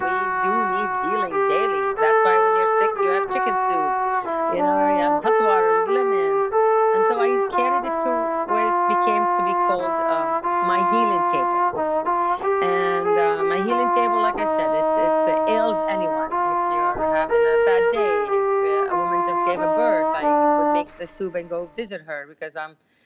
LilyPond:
\new Staff \with { instrumentName = "trombone" } { \time 4/4 \tempo 4 = 92 fis'2 g'4 a'4~ | a'8 g'8 fis'4. e'8 d'4 | a'4 g'4 a'4 g'8 f'8 | e'4 f'2 e'4 |
f'2 dis'8 f'8 g'4 | gis'8 g'8 f'4 dis'2~ | dis'4 f'4 dis'8 ais'4 gis'8 | g'4 f'4 dis'4 d'4 | }